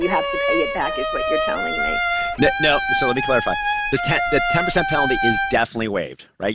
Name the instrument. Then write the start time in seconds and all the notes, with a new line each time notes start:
violin
0.01 C#5
0.81 D#5
1.55 F5
2.38 G5
3.15 G#5
3.94 F5
4.74 G5